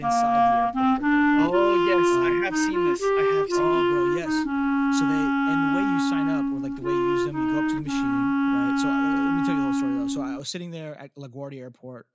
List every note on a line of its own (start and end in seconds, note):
0.02 0.73 A#3
0.73 0.98 C4
1.00 1.49 D4
1.49 2.48 F4
2.48 2.72 D#4
2.72 2.97 F4
2.99 3.47 G4
3.47 4.21 F4
4.21 4.44 D#4
4.44 6.79 C#4
6.81 7.29 F4
7.29 7.79 D#4
7.85 10.40 C#4